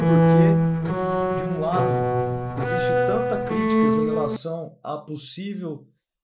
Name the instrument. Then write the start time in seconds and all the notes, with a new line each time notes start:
double bass
0.00 E3
0.88 F#3
1.75 B2
2.62 B3
3.49 A3